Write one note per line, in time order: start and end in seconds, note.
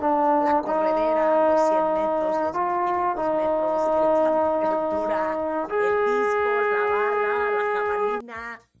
0.00 0.63 D4
0.66 2.53 D#4
2.53 3.16 F4
3.16 5.68 D#4
5.69 8.20 G#4